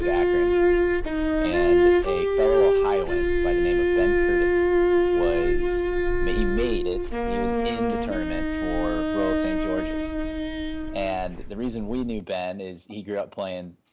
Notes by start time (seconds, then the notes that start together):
0.00 F4
1.04 D#4
1.53 F4
2.04 G4
3.07 F4
7.10 A#3
8.10 D#4